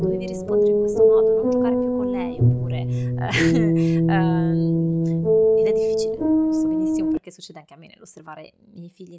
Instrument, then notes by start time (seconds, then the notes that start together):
tuba
0.00 F#3
0.47 G#3
0.95 A3
1.42 B3
2.39 B2
3.36 E3
5.23 A3
6.20 D#4